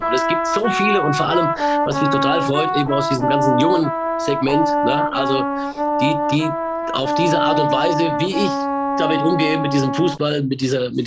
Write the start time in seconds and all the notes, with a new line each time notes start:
0.00 E4
0.63 F#4
1.29 E4
1.58 D4
1.92 C#4
2.53 F#4
2.88 E4
3.20 D4
3.82 E4
4.50 D4
5.11 C#4
5.75 D4
6.38 E4
7.02 D4
8.29 C#4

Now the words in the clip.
Und es gibt so viele und vor allem, was mich total freut, eben aus diesem ganzen jungen Segment, ne? also die, die auf diese Art und Weise, wie ich damit umgehe, mit diesem Fußball, mit dieser, mit